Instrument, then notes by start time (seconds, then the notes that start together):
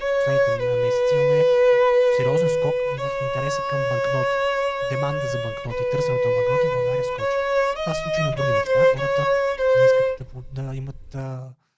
violin
0.00 C#5
0.59 B4
2.97 C#5
5.70 B4
7.18 C#5
7.75 D#5
8.36 C#5
8.66 C5
8.97 C#5
9.57 C5